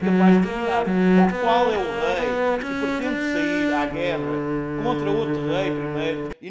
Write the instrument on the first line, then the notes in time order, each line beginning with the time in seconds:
cello
0.01 F#3
0.43 A#3
0.86 F#3
1.30 B3
1.75 A#3
2.17 B3
2.62 C#4
3.03 D4
3.91 D3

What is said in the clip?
capaz de terminar. Ou qual é o rei que pretende sair à guerra contra outro rei primeiro e